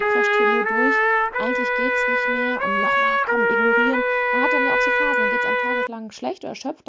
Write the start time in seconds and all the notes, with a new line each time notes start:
0.00 G#4
0.64 A4
1.34 B4
2.59 C#5
3.27 A#4
3.92 B4